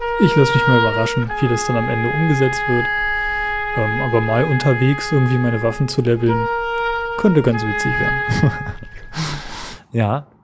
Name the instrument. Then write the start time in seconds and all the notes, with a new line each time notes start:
oboe
0.00 A#4
1.28 G#4
6.27 A#4
7.52 G#4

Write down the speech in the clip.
ich lasse mich mal überraschen, wie das dann am Ende umgesetzt wird. Ähm, aber mal unterwegs irgendwie meine Waffen zu leveln, könnte ganz witzig werden. ja,